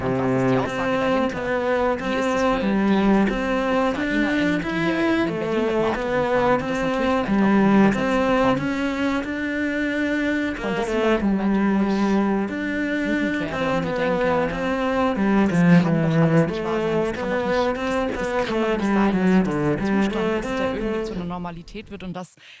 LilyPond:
\new Staff \with { instrumentName = "cello" } { \time 4/4 \tempo 4 = 91 c4 c'4 b4 c'4 | g4 c'4 d'4 e'4 | a4 b4 c'4 g4 | c'4 cis'4 d'2 |
ais8 a8 g2 d'4~ | d'8 c'8 b4 c'4 g8 f8 | e4 a4 b4 c'8 b8 | a8 g8 fis8 d8 g8 a8 c'8 a8 | }